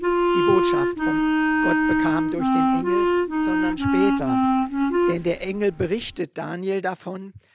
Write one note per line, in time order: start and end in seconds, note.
0.00 0.94 F4
0.96 2.36 D#4
2.36 2.82 C4
2.82 3.27 F4
3.27 3.74 D#4
3.76 4.21 C#4
4.21 4.68 C4
4.69 4.90 C#4
4.90 5.13 F4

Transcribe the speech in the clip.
die Botschaft vom Gott bekam durch den Engel, sondern später. Denn der Engel berichtet Daniel davon,